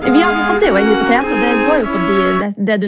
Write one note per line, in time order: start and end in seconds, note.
0.00 0.60 G#3
0.00 0.61 B3
0.00 0.61 G#4
0.00 0.61 F5
0.60 1.21 A#3
0.60 1.21 C#4
0.60 1.22 F#4
0.60 1.19 F#5
1.19 1.80 C4
1.19 1.82 D#4
1.19 1.82 G#4
1.19 1.79 G#5
1.80 2.40 C#4
1.80 2.12 E4
1.80 2.42 C#5
1.80 2.42 E5
2.12 2.42 F#4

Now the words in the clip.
Ja, vi hadde jo en hypotese, og det går jo på de, det, det, du